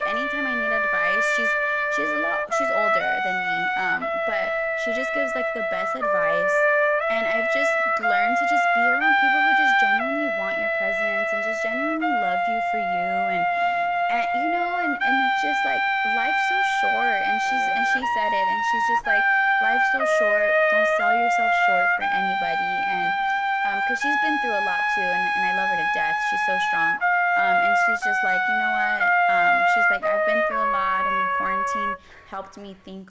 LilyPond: \new Staff \with { instrumentName = "trumpet" } { \time 4/4 \tempo 4 = 60 d''2~ d''8 e''8 fis''4 | e''2 d''4 e''4 | f''4 g''4 e''2 | f''2. g''4~ |
g''2 ais''4 g''4 | dis''4 f''4 g''2 | gis''2. f''4 | fis''4 f''4 dis''8 cis''4. | }